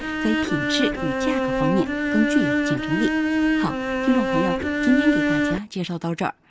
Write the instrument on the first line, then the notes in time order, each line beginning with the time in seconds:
cello
0.00 D#4
0.47 D4
0.95 C4
1.86 D4
2.78 D#4
3.68 C4
4.62 D4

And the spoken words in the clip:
在品质与价格方面更具有竞争力。好，听众朋友，今天给大家介绍到这儿，